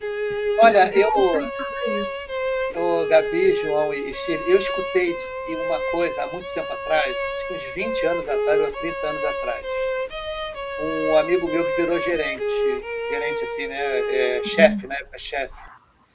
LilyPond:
\new Staff \with { instrumentName = "violin" } { \time 4/4 \tempo 4 = 131 gis'2 ais'8 c''8 cis''4~ | cis''4 c''4 gis'2~ | gis'4 cis''2 c''4~ | c''2 cis''2~ |
cis''4 c''4 gis'4 cis''4~ | cis''4 c''4 dis''4 cis''4~ | cis''4 c''4 cis''8 dis''8 gis'4 | ais'2 gis'2 | }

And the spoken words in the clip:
Olha, Você eu. Fazer isso. Eu, Gabi, João e Chile, eu escutei uma coisa há muito tempo atrás, acho que uns 20 anos atrás ou 30 anos atrás. Um amigo meu que virou gerente, gerente assim, né? É, chefe, né? É chefe.